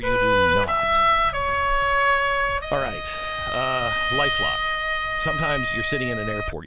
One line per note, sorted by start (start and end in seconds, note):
0.03 0.67 B4
0.67 1.32 E5
1.32 2.61 C#5
2.61 6.52 D#5